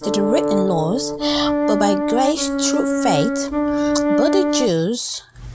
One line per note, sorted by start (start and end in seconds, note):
0.00 1.18 D3
1.18 2.35 D4
2.35 3.50 C#4
3.50 4.68 D4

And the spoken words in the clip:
to the written laws, but by grace through faith, both the Jews